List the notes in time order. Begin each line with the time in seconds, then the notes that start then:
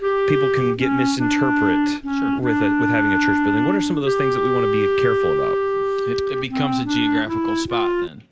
0.00 G4
0.77 C#4
1.17 D4
2.03 C#4
2.41 D4
4.03 G4
6.47 C4
6.84 D4
7.25 E4
7.67 F4